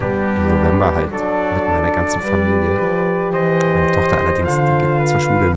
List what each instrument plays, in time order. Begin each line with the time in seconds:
0.00 double bass G3, horn B3, flute D4, trumpet G4
1.09 double bass F#3, horn D4, flute A4, trumpet D5
2.21 double bass G3, horn G4, flute B4
2.79 double bass F3
3.32 double bass E3, flute C5, trumpet D#5
4.42 double bass D3, horn F4, trumpet F5
4.98 flute B4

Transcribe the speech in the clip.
im November halt mit meiner ganzen Familie, meine Tochter allerdings, die geht zur Schule in